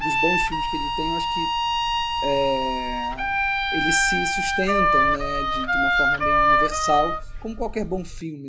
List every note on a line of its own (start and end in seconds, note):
0.00 0.50 A5
0.51 3.16 A#5
3.17 4.67 G5
4.67 5.17 D5
5.19 5.67 D#5
5.67 6.17 F5
6.19 6.70 D5
6.70 7.20 D#5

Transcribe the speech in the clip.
dos bons filmes que ele tem, eu acho que é, eles se sustentam né, de, de uma forma meio universal, como qualquer bom filme,